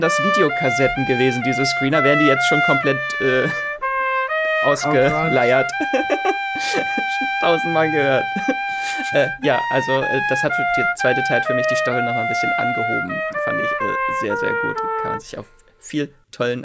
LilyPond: \new Staff \with { instrumentName = "trumpet" } { \time 4/4 \tempo 4 = 126 d''4 f''4 g''4 f''4 | e''4 f''4 d''2 | c''4 dis''4 f''2 | g''1~ |
g''2.~ g''8. gis''16 | ais''4 gis''4 f''4 g''4 | dis''4 f''2~ f''8 dis''8 | d''4 c''4 ais'4 a'4 | }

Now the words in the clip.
das Videokassetten gewesen, diese Screener, wären die jetzt schon komplett äh, ausgeleiert. Schon tausendmal gehört. äh, ja, also äh, das hat für die zweite Teil für mich die Staffel noch mal ein bisschen angehoben. Fand ich äh, sehr, sehr gut. Kann man sich auf viel tollen